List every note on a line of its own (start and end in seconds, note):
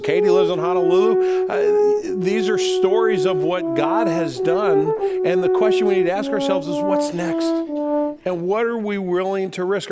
0.00 0.50 G#4
0.50 1.49 F#4
1.49 2.01 G#4
2.05 3.54 F#4
3.54 4.31 E4
4.35 4.61 F#4
4.61 4.84 G4
4.84 4.97 A4
4.99 5.08 G4
5.08 6.11 F#4
6.15 6.63 C#4
6.63 7.14 D4
7.15 7.67 E4
7.67 8.18 D4